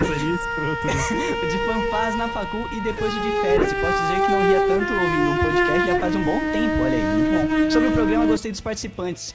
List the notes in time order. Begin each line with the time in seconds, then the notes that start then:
0.03 A#4
2.98 G#4
3.62 G4
4.79 F4
6.01 D#4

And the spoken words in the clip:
Seria escroto, né? o de fanfás na facu e depois o de férias. E posso dizer que não ria tanto ouvindo um podcast já faz um bom tempo, olha aí, muito bom. Sobre o programa, gostei dos participantes.